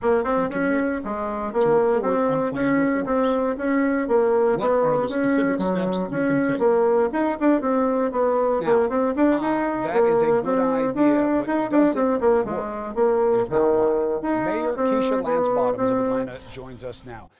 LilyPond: \new Staff \with { instrumentName = "bassoon" } { \time 4/4 \tempo 4 = 118 ais8 c'8 cis'4 gis4 ais4 | c'4 cis'4 c'4 cis'4 | ais4 b4 cis'4 fis4 | cis'4 ais4 dis'8 d'8 c'4 |
b4 ais8 c'8 d'8 dis'4 ais8~ | ais8 c'4 d'4 dis'8 d'8 c'8 | ais8 gis4 ais4 dis4. | dis'4 c'4 b4 c'4 | }